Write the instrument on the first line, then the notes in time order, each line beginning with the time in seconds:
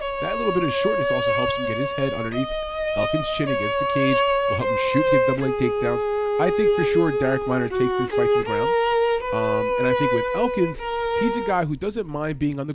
violin
0.00 C#5
2.32 D#5
3.46 C#5
4.60 C5
5.40 G#4
7.70 F#4
8.10 G#4
8.45 A#4
9.21 B4
10.78 A#4